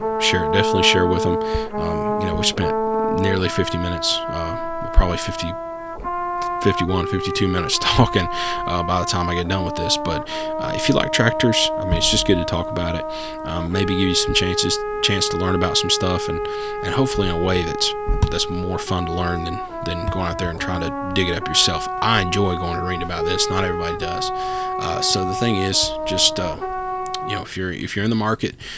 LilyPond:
\new Staff \with { instrumentName = "trombone" } { \time 4/4 \tempo 4 = 70 a2 gis4 a4 | e'2. f'4 | g'4 f'2 d'4 | dis'1 |
gis'1~ | gis'2 fis'4 e'4 | cis'4 fis'2 gis'4 | fis'2 dis'4 fis'4 | }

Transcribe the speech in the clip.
share it. Definitely share with them. Um, you know, we spent nearly 50 minutes, probably 50 51, 52 minutes talking uh, by the time I get done with this. But uh, if you like tractors, I mean, it's just good to talk about it. Um, maybe give you some chances, chance to learn about some stuff, and and hopefully in a way that's that's more fun to learn than than going out there and trying to dig it up yourself. I enjoy going to read about this. Not everybody does. Uh, so the thing is, just uh, you know, if you're if you're in the market,